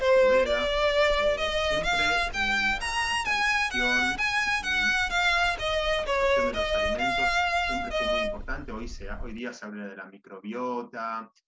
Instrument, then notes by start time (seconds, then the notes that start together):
violin
0.00 C5
0.45 D5
1.37 D#5
1.83 F5
2.33 G5
2.80 A#5
3.25 G#5
3.70 F#5
4.18 G#5
4.63 F#5
5.10 F5
5.59 D#5
6.06 C#5
6.53 D#5
6.98 F5
7.90 D#5